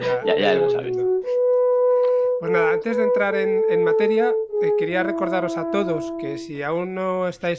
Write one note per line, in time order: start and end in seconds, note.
0.00 0.20 B4
0.21 0.41 A4
0.41 0.82 G#4
0.83 1.23 F#4
1.23 2.43 B4
2.43 2.84 A4
2.86 3.27 B4
3.27 4.49 A4
4.49 4.89 G#4
4.89 6.53 E4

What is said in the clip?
ya, ya, lo sabes. Pues nada, antes de entrar en, materia, eh, quería recordaros a todos que si aún no estáis